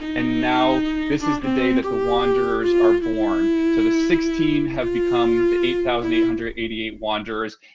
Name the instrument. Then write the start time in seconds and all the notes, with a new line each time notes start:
viola
0.00 D#4
1.20 D4
1.42 C4
1.82 G4
2.62 F4
3.01 E4
4.81 F4
6.02 E4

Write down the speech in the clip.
And now this is the day that the Wanderers are born. So the 16 have become the 8,888 Wanderers.